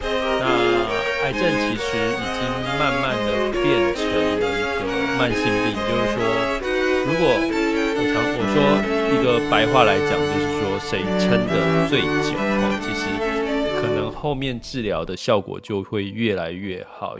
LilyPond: <<
  \new Staff \with { instrumentName = "violin" } { \time 4/4 \tempo 4 = 136 dis''4 f''4 g''4 gis''4 | fis''2 f''4 dis''4 | cis''4 dis''4 f''4 fis''4 | gis''4 dis''4 e''4 fis''4 |
gis''4 a''8 g''8 fis''4 e''4~ | e''4 fis''2.~ | fis''4 d''4 e''4 fis''4 | e''8 fis''16 g''16 fis''4 e''8 d''4. | }
  \new Staff \with { instrumentName = "violin" } { \time 4/4 c''8 ais'8 gis'4 cis''4 c''4 | cis''4 dis''4. cis''8 c''4 | ais'4 gis'2 ais'4 | gis'4 c''4 cis''4 b'4~ |
b'4 a'2 b'4 | a'1~ | a'2 g'4 fis'4 | b'4 a'2. | }
  \new Staff \with { instrumentName = "viola" } { \time 4/4 gis'8 g'8 f'4 ais'4 dis'4 | ais'4 gis'2~ gis'8 fis'8 | f'4 dis'4 cis'2 | dis'4 gis'2 fis'4 |
e'2 d'2 | cis'4 d'2.~ | d'2 cis'4 d'4~ | d'2 cis'4 fis'4 | }
  \new Staff \with { instrumentName = "cello" } { \time 4/4 c'4 cis'8 c'8 ais4 gis4 | ais4 c'4 cis'4 gis4 | ais4 c'4 cis'4 ais4 | c'4 gis4 cis'4 dis'4 |
e'4 cis'4 d'4 g4 | a4 d2.~ | d4 fis4 e4 d4 | g4 a2 d4 | }
>>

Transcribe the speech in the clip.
那癌症其实已经慢慢的变成了一个慢性病，也就是说，如果我常我说一个白话来讲，就是说谁撑得最久，哦，其实可能后面治疗的效果就会越来越好。